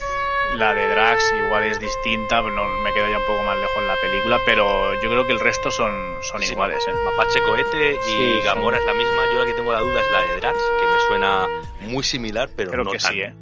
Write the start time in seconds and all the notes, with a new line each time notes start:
0.00 C#5
0.58 A4
1.82 C5
6.71 A#4
7.92 C5
8.54 A#4
9.77 C5
10.41 A#4